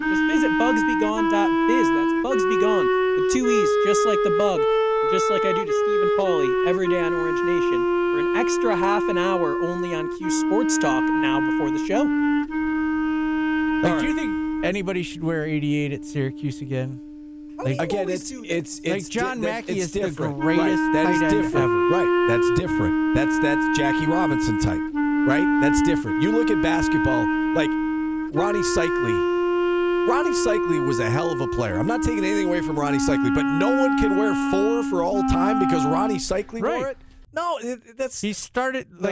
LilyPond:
\new Staff \with { instrumentName = "clarinet" } { \time 4/4 \tempo 4 = 53 dis'4 e'4 fis'4 gis'4 | a'4 gis'8 fis'8 f'2~ | f'4 dis'4. d'8 dis'4~ | dis'4 d'2.~ |
d'2 dis'4 f'4 | dis'2 d'4 dis'4~ | dis'4 f'2. | dis'4 cis'2 c'4 | }